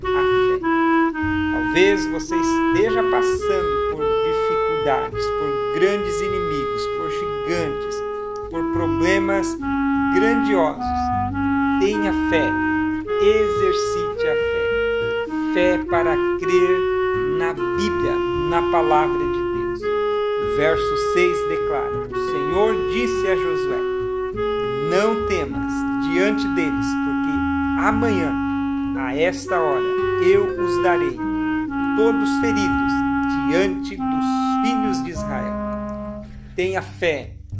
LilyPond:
\new Staff \with { instrumentName = "clarinet" } { \time 4/4 \tempo 4 = 53 fis'8 e'8 dis'4 e'8 fis'8 gis'8 a'8~ | a'8 gis'2. e'8~ | e'8 cis'4 b8 cis'8 dis'4 gis'8~ | gis'8 ais'4 dis'8 f'8 fis'4 f'8~ |
f'4. gis'2 fis'8~ | fis'4. gis'4 cis'4.~ | cis'2 fis'4 f'8 dis'8 | cis'2 c'4 gis4 | }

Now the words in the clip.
a fé. Talvez você esteja passando por dificuldades, por grandes inimigos, por gigantes, por problemas grandiosos. Tenha fé, exercite a fé. Fé para crer na Bíblia, na palavra de Deus. O verso 6 declara: O Senhor disse a Josué: Não temas diante deles, porque Amanhã, a esta hora, eu os darei, todos feridos, diante dos filhos de Israel. Tenha fé,